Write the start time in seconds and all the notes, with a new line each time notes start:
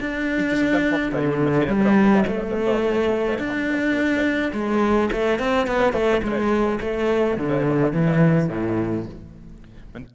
0.00 D4
1.11 D3
1.67 G3
2.27 A3
3.38 D4
4.53 G#3
5.12 A3
5.39 C4
5.67 B3
5.93 A3
6.23 G#3
6.80 A3
7.37 D3
7.92 E3
8.49 A2